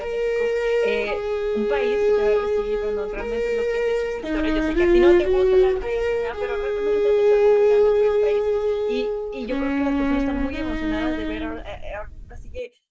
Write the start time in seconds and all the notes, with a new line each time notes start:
0.00 A#4
1.06 G#4
3.18 A#4
4.23 D#4
4.75 F4
5.24 F#4
5.81 A#4
6.33 G#4
9.48 C#4
10.52 D#4